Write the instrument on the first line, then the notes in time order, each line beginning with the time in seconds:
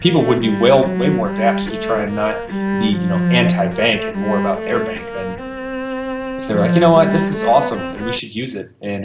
cello
0.01 A#3
0.20 A3
0.41 G3
0.84 F#3
1.25 G3
1.68 A3
2.07 A#3
2.51 G3
2.92 F3
3.71 A#3
3.94 A3
4.13 G3
4.54 A3
4.97 A#3
5.38 C4
6.52 F3
6.92 G3
7.32 A3
7.53 B3
7.74 C4
8.00 B3